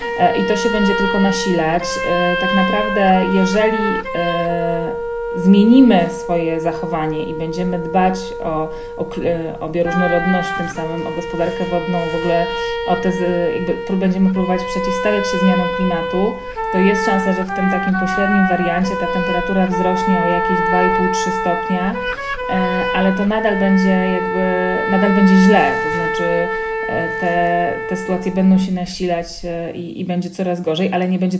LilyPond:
\new Staff \with { instrumentName = "oboe" } { \time 4/4 \tempo 4 = 67 ais'2 c''4. ais'8 | a'8 c''8 ais'2.~ | ais'2. g'4 | ais'1 |
b'2~ b'8 a'4 g'8 | fis'4 b'4 a'2~ | a'8 b'16 cis''16 b'4 a'2~ | a'1 | }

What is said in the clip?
e, i to się będzie tylko nasilać. E, tak naprawdę, jeżeli e, zmienimy swoje zachowanie i będziemy dbać o, o, o bioróżnorodność, tym samym o gospodarkę wodną, w ogóle o te, jakby będziemy próbować przeciwstawiać się zmianom klimatu, to jest szansa, że w tym takim pośrednim wariancie ta temperatura wzrośnie o jakieś 2,5-3 stopnia, ale to nadal będzie jakby, nadal będzie źle, to znaczy E, te, te sytuacje będą się nasilać e, i, i będzie coraz gorzej, ale nie będzie